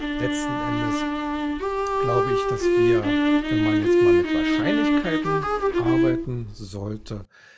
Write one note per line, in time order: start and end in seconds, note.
0.00 1.59 D4
1.59 2.60 G4
2.60 3.01 F4
3.03 3.42 D4
3.42 3.83 D#4
3.83 4.24 F4
4.24 4.63 D#4
4.63 5.03 D4
5.05 5.24 D#4
5.24 5.42 G4
5.42 5.61 G#4
5.61 5.71 G4
5.74 5.84 F4
5.84 6.24 E4